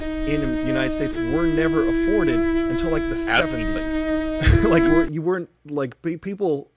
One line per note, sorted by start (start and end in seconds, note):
0.00 1.13 D#4
1.14 3.37 E4
3.37 4.50 D#4
4.51 5.07 E4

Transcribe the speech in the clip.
in the United States were never afforded until like the Absolutely. 70s. like mm-hmm. we're, you weren't like people.